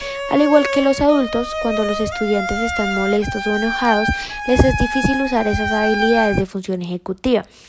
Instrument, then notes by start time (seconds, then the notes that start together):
violin
0.00 C#5
1.09 D#5
2.11 F5
3.21 G5
4.29 G#5
5.35 G5